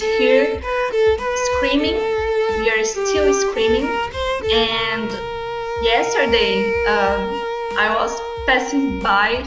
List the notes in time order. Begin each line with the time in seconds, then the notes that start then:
0.00 A4
0.62 B4
0.91 A4
1.18 B4
1.78 A4
2.94 G4
3.54 A4
3.80 A#4
4.13 C5
4.41 A4
4.68 A#4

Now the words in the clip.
here screaming. We are still screaming. And yesterday, um, I was passing by